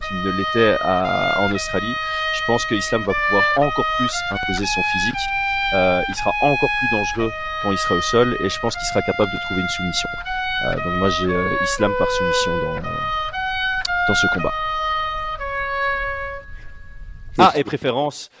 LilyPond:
\new Staff \with { instrumentName = "oboe" } { \time 4/4 \tempo 4 = 117 dis''2 f''4 dis''4~ | dis''2 d''4 dis''4 | f''8 fis''8 gis''4 g''2 | gis''2 dis''2~ |
dis''4 f''2. | fis''4 dis''4 cis''4 b'4~ | b'4 dis''4 fis''4 f''4 | dis''2 cis''2 | }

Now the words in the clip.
qu'il ne l'était en Australie. Je pense que Islam va pouvoir encore plus imposer son physique. Il sera encore plus dangereux quand il sera au sol et je pense qu'il sera capable de trouver une soumission. Donc moi, j'ai Islam par soumission dans, dans ce combat. Ah, et préférence.